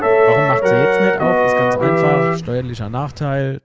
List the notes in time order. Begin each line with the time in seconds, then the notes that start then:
0.00 A3 A4 C#5 E5
0.61 F#3 A#4 F#5
1.19 B3 F#4 B4 D#5
1.79 E3 G4 E5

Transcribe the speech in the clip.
Warum macht sie jetzt nicht auf? Ist ganz einfach, steuerlicher Nachteil.